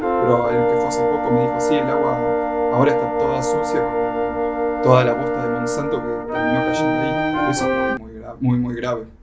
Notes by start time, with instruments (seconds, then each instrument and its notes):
0.00 trombone C4, tuba F4, horn A4, trumpet F5
0.45 tuba A#3, trombone D4, horn A#4
6.28 trombone D#4, tuba D#4, trumpet G5
6.74 tuba D#3
7.15 tuba D#4
7.33 tuba D4, trombone F4
7.57 tuba C4, trombone G4, horn C5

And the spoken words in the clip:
pero el que fue hace poco me dijo, sí, el agua ahora está toda sucia con toda la bosta de Monsanto que terminó cayendo ahí. Eso es muy, muy, muy, muy grave.